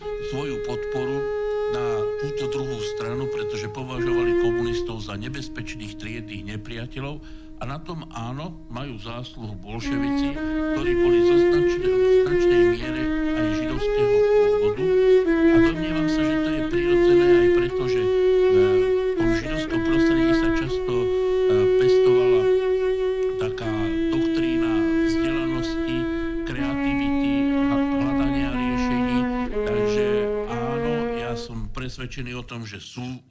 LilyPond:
\new Staff \with { instrumentName = "viola" } { \time 4/4 \tempo 4 = 61 gis'1 | f'4 dis'2.~ | dis'2 cis'8 dis'8 f'4 | fis'8 f'8 dis'4 gis'4 fis'8 e'8 |
dis'4 f'4 fis'4. e'16 dis'16 | e'4 fis'2. | e'2. cis'4~ | cis'4 b4 gis4 ais4 | }